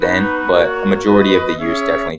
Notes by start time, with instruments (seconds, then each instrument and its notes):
0.00 bassoon B3, clarinet D#4, oboe F#4, flute B4
0.51 bassoon A#3, clarinet F#4, flute C#5
1.05 bassoon B3, oboe B4, flute D#5
1.58 bassoon C#4, clarinet G#4, oboe C#5, flute E5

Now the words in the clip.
then but a majority of the use definitely